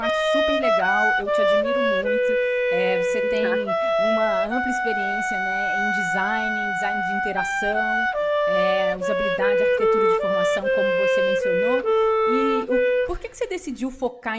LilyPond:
\new Staff \with { instrumentName = "clarinet" } { \time 4/4 \tempo 4 = 147 dis''4. e''8 fis''4 d''4 | cis''4 b'2.~ | b'4 e''2 fis''4~ | fis''1~ |
fis''2 g''4 fis''4 | d''2 cis''4 b'4 | a'4 d''4 c''2 | b'4 a'2 b'4 | }